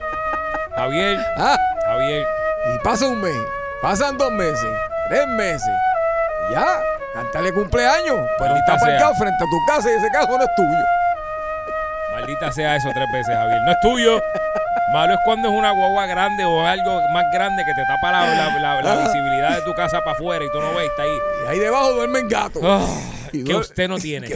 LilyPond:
\new Staff \with { instrumentName = "flute" } { \time 4/4 \tempo 4 = 86 dis''4 e''4 fis''8 e''8 dis''4 | cis''2 dis''4 e''4 | fis''8 e''8 dis''4 cis''4 dis''4 | f''4 fis''8 ais''8 gis''8 fis''8 f''4 |
dis''2 gis''4 f''4 | dis''4 f''4 g''4 gis''4 | f''4 g''2 f''4 | dis''4 d''2. | }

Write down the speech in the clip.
Javier, Ah, Javier. y pasa un mes, pasan dos meses, tres meses, y ya, cántale cumpleaños, pero Maldita está parqueado sea. frente a tu casa y ese carro no es tuyo. Maldita sea eso tres veces, Javier. No es tuyo. Malo es cuando es una guagua grande o algo más grande que te tapa la, la- la- la visibilidad de tu casa para afuera y tú no ves, está ahí. Y ahí debajo duermen gatos. Ah, que usted no Que tiene.